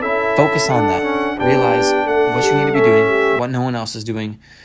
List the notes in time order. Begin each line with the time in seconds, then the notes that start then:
0.00 C#4 E4 A4 E5
0.70 D4 F#5
1.02 C#4
1.37 B3 D4 G4 G5
2.06 A3 A4 F#5
2.41 G3
2.73 A3 C#4 E5
3.07 G4